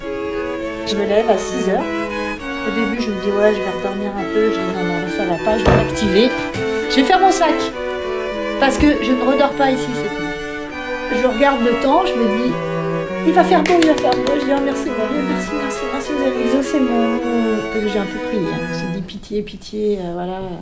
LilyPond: <<
  \new Staff \with { instrumentName = "violin" } { \time 4/4 \tempo 4 = 101 cis''2 dis''4 e''8 gis''8 | fis''4 dis''2 e''4 | fis''8 g''8 a''4 g''4 fis''4 | e''4 d''2 cis''4 |
fis''2 g''4 fis''8 e''8 | d''4 cis''2 b'4~ | b'4 e''2 dis''4 | cis''4 fis''2 gis''4 | }
  \new Staff \with { instrumentName = "violin" } { \time 4/4 gis'4 a'2 b'4 | cis''4 b'2 a'4~ | a'4 b'2 a'4 | g'8 a'8 b'2 a'4~ |
a'2 b'4 cis''4 | b'2 ais'4 fis'4~ | fis'4 b'8 ais'8 b'8 cis''8 b'8 a'8 | gis'4 cis''4 b'2 | }
  \new Staff \with { instrumentName = "viola" } { \time 4/4 e'2 fis'4 e'8 dis'8 | cis'4 fis'2 e'4 | d'8 e'8 fis'4 e'8 d'8 c'8 d'8 | e'4 fis'4 e'2 |
d'2. cis'4 | fis'4 g'4 fis'8 e'8 dis'4~ | dis'8 cis'8 b4 gis'4 fis'4 | e'2 dis'4 b4 | }
  \new Staff \with { instrumentName = "cello" } { \time 4/4 cis'8 b8 a4 gis8 fis8 gis4 | ais4 b2 cis'4 | d'4 dis'4 e'4 a8 b8 | c'4 b8 a8 gis4 a4 |
d4 d'4 b4 ais4 | b4 e4 fis4 b,4 | b8 a8 gis8 fis8 gis8 ais8 b8 c'8 | cis'8 b8 a4 b4 e4 | }
>>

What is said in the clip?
Je me lève à 6 heures. Au début, je me dis, ouais, je vais redormir un peu. Je dis, non, non, là, ça va pas, je vais l'activer. Je vais faire mon sac. Parce que je ne redors pas ici cette nuit. Je regarde le temps, je me dis, il va faire beau, il va faire beau. Je dis, oh merci mon Dieu, merci, merci, merci, vous avez exaucé mon. Parce que j'ai un peu prié, hein. je me suis dit, pitié, pitié, euh, voilà,